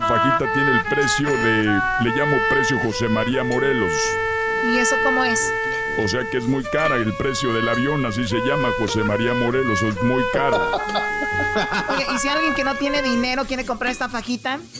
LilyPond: \new Staff \with { instrumentName = "oboe" } { \time 4/4 \tempo 4 = 145 e'4 a'4 gis'4 a'4 | fis'4 a'2 b'4 | a'1~ | a'1 |
d''4 cis''2. | b'4. ais'8 b'4 cis''4 | b'4 ais'4 gis'2~ | gis'4 cis''2 c''4 | }